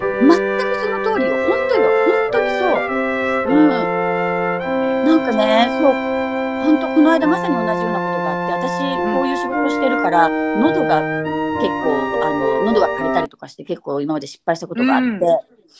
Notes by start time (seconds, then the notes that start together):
0.00 G3 G4 B4 D5
1.14 C4 C5 E5
1.44 B3
1.72 A3 A4 F5
2.28 B3 G4 D5 G5
2.75 F5
2.88 C4 C5 E5
3.44 F3 A4 F5
4.59 C4 E4 G5
7.20 F3 F4 A5
8.96 F4
9.51 D4 A#4 F5
10.07 D#4 G5
10.66 D#3
11.24 D#4 A#5
11.54 D4 F4
11.79 C4 G4 D#5
12.10 A#3 D5
12.38 A3 C5
12.69 A#3 D5
12.97 C4 E5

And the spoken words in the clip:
全くその通りよ。本当よ。本当にそう。うん。ねなんかね、そう、本当この間まさに同じようなことがあって、私うん。こういう仕事をしてるから、喉が結構あの喉が枯れたりとかして結構今まで失敗したことがあって、